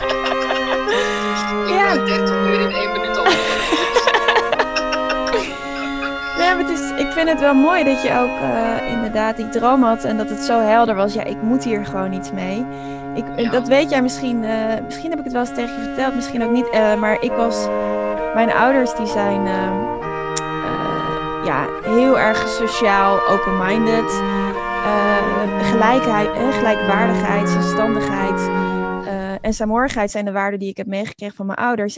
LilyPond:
<<
  \new Staff \with { instrumentName = "oboe" } { \time 4/4 \tempo 4 = 66 dis''4 f''4 dis''4 f''4 | cis''4 dis''4 f''4. fis''8 | gis''4. fis''8 f''2~ | f''1~ |
f''1~ | f''2 dis''2 | f''4 d''4 dis''4 d''4 | dis''4 c''4 cis''4 ais'4 | }
  \new Staff \with { instrumentName = "saxophone" } { \time 4/4 c''4 d''4 dis''8 cis''8 c''4 | ais'4 gis'2.~ | gis'1~ | gis'1~ |
gis'2 ais'4 c''4 | ais'1 | c''4 ais'2.~ | ais'4 gis'2~ gis'8 fis'8 | }
  \new Staff \with { instrumentName = "trombone" } { \time 4/4 g'4 gis'4 ais'4 f'4~ | f'4 dis'4 cis'2 | dis'2 cis'2~ | cis'1~ |
cis'2. dis'4~ | dis'4 d'4 g'2 | f'2 g'4 f'4 | dis'2 cis'2 | }
  \new Staff \with { instrumentName = "cello" } { \time 4/4 c'4 gis4 g4 a4 | ais4 c'4 cis'2 | c'2 cis'2 | cis1~ |
cis4 cis'4 ais4 gis4 | ais4 ais,4 dis2 | a4 ais4 dis8 g8 ais8 gis8 | g8 dis8 gis8 fis8 f8 cis8 fis4 | }
>>